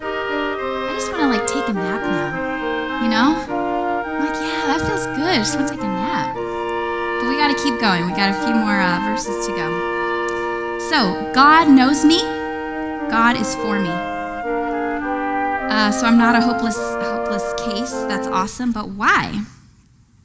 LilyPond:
<<
  \new Staff \with { instrumentName = "flute" } { \time 4/4 \tempo 4 = 104 dis''2 f''4 g''4~ | g''4 gis''4 f''4 g''4~ | g''2 a''4 ais''4~ | ais''2 g''4 a''4 |
ais''2. g''4~ | g''1 | f''2 g''4 dis''4 | f''4 d''2 c''4 | }
  \new Staff \with { instrumentName = "oboe" } { \time 4/4 ais'4 c''4 d''8 c''8 ais'4 | c''2 ais'2~ | ais'2 c''4 d''4~ | d''2 ais'4 c''4 |
d''2. ais'4~ | ais'2. c''4~ | c''4 ais'8 gis'8 g'2 | f'1 | }
  \new Staff \with { instrumentName = "clarinet" } { \time 4/4 g'4. gis'4. g'8 f'8 | dis'2 f'4 dis'4~ | dis'2. f'4~ | f'2 dis'2 |
f'2. dis'4~ | dis'1~ | dis'4 d'2 c'4~ | c'4 ais2 c'4 | }
  \new Staff \with { instrumentName = "bassoon" } { \time 4/4 dis'8 d'8 c'4 ais4 dis'8 d'8 | c'8 ais8 c'4 d'4 dis'4 | dis4 dis'8 d'8 c'4 ais4~ | ais2 dis'8 d'8 c'4 |
ais2. dis4~ | dis2 dis'8 d'8 c'8 ais8 | gis4 ais4 b4 c'4 | a4 ais2 a4 | }
>>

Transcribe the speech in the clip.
I just want to like take a nap now, you know? I'm like, yeah, that feels good. I just want to take a nap. But we got to keep going. We got a few more uh, verses to go. So, God knows me. God is for me. Uh, so I'm not a hopeless, hopeless case. That's awesome. But why?